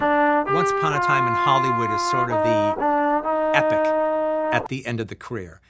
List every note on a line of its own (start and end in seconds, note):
0.00 0.46 D4
0.46 0.92 G4
0.93 2.30 F4
2.30 2.76 D#4
2.79 3.23 D4
3.23 4.63 D#4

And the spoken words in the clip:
Once Upon a Time in Hollywood is sort of the epic at the end of the career.